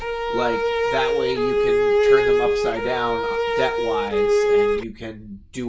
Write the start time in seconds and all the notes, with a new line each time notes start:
0.00 A#4
1.35 G#4
2.74 A#4
4.10 G#4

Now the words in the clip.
like that way you can turn them upside down debt wise and you can do